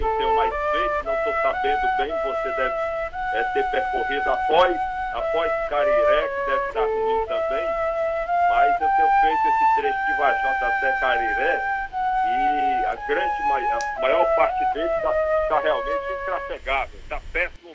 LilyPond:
\new Staff \with { instrumentName = "flute" } { \time 4/4 \tempo 4 = 116 a'4 d''4 e''4 fis''4 | e''2 fis''2~ | fis''2 e''4 d''4 | cis''4 a'4 e''2 |
f''4 g''4 a''4 g''4~ | g''2. fis''4~ | fis''4 gis''2 e''4 | fis''8 e''8 dis''4 cis''2 | }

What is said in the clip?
eu tenho mais feito, não estou sabendo bem, você deve é, ter percorrido após, após Cariré, que deve estar ruim também, mas eu tenho feito esse trecho de Vajota até Cariré e a grande, a maior parte dele está tá realmente intrafegável, está péssimo